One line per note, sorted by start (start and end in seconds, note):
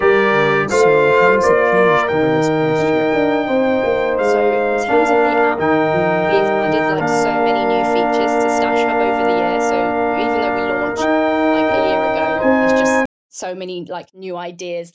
0.00 0.70 G3
0.00 0.69 G4
0.00 0.67 A#4
0.00 0.68 D5
0.69 1.40 A3
0.69 2.09 F4
0.69 1.73 C5
0.69 1.40 F5
1.42 2.09 A#3
1.42 2.08 D5
1.73 3.46 A#4
2.08 2.78 D#3
2.08 4.87 D#4
2.08 4.17 G5
2.78 3.13 D#4
3.13 3.48 D4
3.46 3.83 C4
3.46 4.86 C5
3.84 4.18 A#3
4.18 4.88 G#3
4.18 5.57 F5
4.87 5.58 A#3
4.87 5.57 D4
4.87 12.36 A#4
5.57 5.92 D#3
5.57 6.97 D#4
5.57 6.98 G5
5.92 6.27 F3
6.30 6.64 G3
6.64 6.98 D#3
6.98 10.99 A#3
6.98 10.96 D4
6.98 11.00 F5
10.96 13.05 D#4
10.96 11.68 D#4
10.96 12.40 G5
11.69 12.39 C#4
12.36 13.06 C4
12.36 13.06 C5
12.36 13.06 G#5